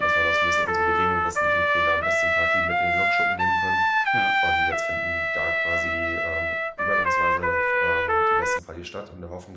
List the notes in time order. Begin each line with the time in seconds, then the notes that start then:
0.00 D5
0.66 A4
1.35 D5
2.01 E5
2.69 F5
3.38 A5
4.05 G5
4.71 E5
6.78 D5
7.04 C5
7.42 B4
8.08 A4
8.41 B4